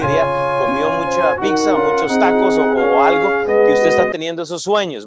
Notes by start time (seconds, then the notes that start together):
0.00 C#3 F4 C#5 G#5
0.67 C#4
1.04 C5
1.36 D#4 F#4 A#4 F#5
1.74 C#4 F4
2.07 C4 D#4 G#4
2.77 C#4 F5
3.44 G#3 B3 D#5
3.79 F#4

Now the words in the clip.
diría, comió mucha pizza, muchos tacos o, algo que usted está teniendo esos sueños.